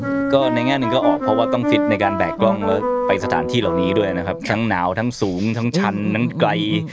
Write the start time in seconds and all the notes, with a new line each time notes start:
0.00 C#4
0.39 D#4
0.81 E4
1.00 D4
1.19 C4
1.61 D4
1.99 E4
2.37 G3
2.60 A3
2.78 B3
3.19 B2
3.60 E3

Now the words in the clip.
ก็ในแง่หนึ่งก็ออกเพราะว่าต้องฟิตในการแบกกล้องแล้วไปสถานที่เหล่านี้ด้วยนะครับ ทั้งหนาวทั้งสูง ทั้งชันทั้งไกล